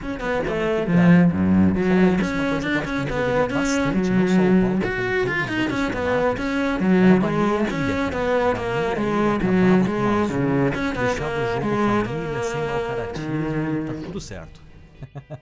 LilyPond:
\new Staff \with { instrumentName = "cello" } { \time 4/4 \tempo 4 = 137 cis'8 b8 a4 f4 fis,4 | fis4 cis'4 d'8 cis'8 b4 | cis'4 fis2 fis'4 | f'8 dis'8 cis'8 b4 cis'4 fis8~ |
fis8 gis4 cis'4 b4 ais8~ | ais8 gis4 fis4 gis4 cis8~ | cis8 cis'8 b8 ais4 gis4 ais8~ | ais2 dis2 | }